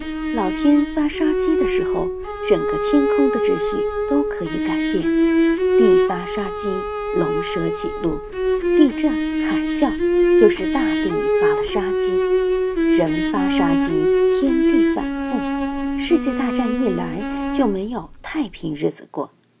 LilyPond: \new Staff \with { instrumentName = "viola" } { \time 4/4 \tempo 4 = 108 dis'2 fis'2 | gis'1 | dis'4 e'4 fis'4 gis'4~ | gis'2. fis'8 f'8 |
dis'2 f'4 dis'4 | gis'4 fis'2 e'8 dis'8 | cis'4 fis'4 e'4 cis'4~ | cis'4 b2 cis'4 | }